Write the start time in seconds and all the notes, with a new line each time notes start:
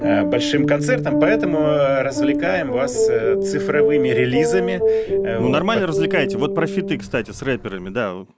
0.00 D4
0.53 D3
1.08 D4
1.61 C#4
2.15 D4
2.42 C#4
2.67 B3
2.94 A3
3.22 G3
3.74 A3
4.32 A#3
4.78 A3
5.08 G3
5.37 F#3
5.90 G3